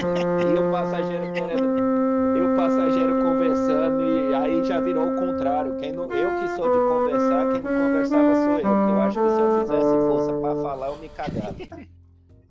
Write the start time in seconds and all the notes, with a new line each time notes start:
0.00 F3
1.50 C4
6.08 F4
6.61 B3
7.10 C4
7.63 C#4
8.09 D4
8.63 G3
9.13 A3
9.67 D3